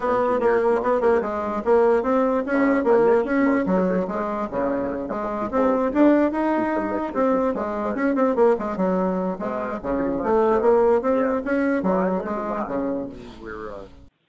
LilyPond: \new Staff \with { instrumentName = "bassoon" } { \time 4/4 \tempo 4 = 147 b4 ais4 b8 ais8 gis4 | ais4 c'4 cis'4 ais4 | cis'4 fis4 gis4 cis4~ | cis8 gis4 c'4 d'4 dis'8~ |
dis'4. c'4 gis4 cis'8 | c'8 ais8 gis8 fis4. gis4 | cis4 a4 ais4 c'4 | cis'4 fis4 gis4 cis4 | }